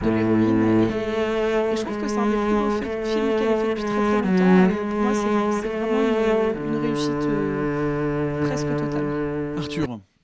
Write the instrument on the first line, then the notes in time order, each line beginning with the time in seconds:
cello
0.01 A2
0.89 A3
1.88 G#3
2.83 A3
3.76 G#3
4.23 F#3
4.70 G#3
5.62 A3
6.54 D3